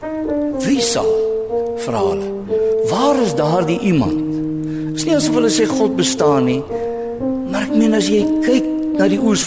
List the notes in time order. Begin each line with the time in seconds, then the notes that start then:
0.02 D#4
0.27 D4
0.52 C4
0.75 A#3
0.99 A3
1.49 A#3
1.97 G3
2.48 A3
2.97 A#3
4.01 D#3
5.19 D#4
5.69 C4
6.17 A3
6.69 A#3
7.19 C4
7.68 D4
8.19 D#4
8.93 D4
9.16 C4